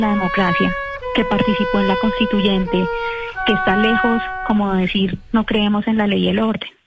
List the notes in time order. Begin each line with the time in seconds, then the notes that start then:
0.00 C#5
1.01 B4
2.66 A#4
3.35 F#4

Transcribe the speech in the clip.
la democracia, que participó en la constituyente, que está lejos, como decir, no creemos en la ley y el orden.